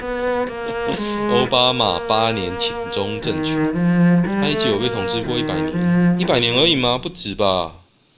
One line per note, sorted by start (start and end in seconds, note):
0.00 0.47 B3
0.47 0.97 A#3
0.97 1.47 G#3
1.47 3.22 A#3
3.23 3.73 D#3
3.74 4.24 F3
4.26 4.49 G3
4.49 4.74 A3
4.74 5.24 A#3
5.25 5.72 D#3
5.72 6.22 F3
6.27 6.77 A#2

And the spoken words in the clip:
奥巴马八年亲中政权，埃及有被统治过一百年？一百年而已吗？不止吧？